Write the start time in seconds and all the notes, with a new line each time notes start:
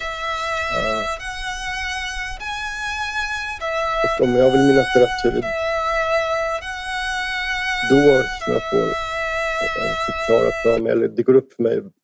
0.00 E5
1.19 F#5
2.39 G#5
3.60 E5
4.22 F#5
5.41 E5
6.61 F#5
8.40 E5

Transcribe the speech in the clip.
Uh, och om jag vill minnas det rätt så är det då som jag får uh, förklarat för mig, eller det går upp för mig